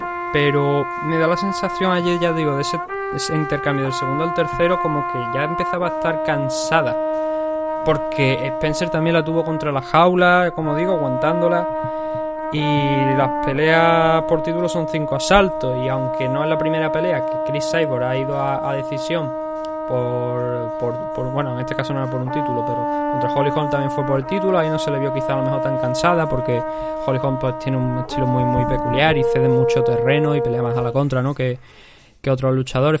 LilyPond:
\new Staff \with { instrumentName = "trombone" } { \time 4/4 \tempo 4 = 62 f'2. g'4 | f'2 dis'2~ | dis'2 f'4 dis'4~ | dis'4 d'4 dis'2~ |
dis'1~ | dis'2. d'4~ | d'4 dis'2.~ | dis'4 d'4 ais2 | }